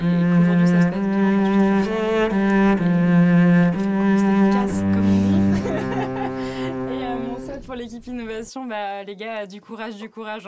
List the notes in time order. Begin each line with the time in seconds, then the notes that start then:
0.00 F3
0.92 G3
1.85 A3
2.30 G3
2.78 F3
3.74 G3
4.70 G2
5.60 C3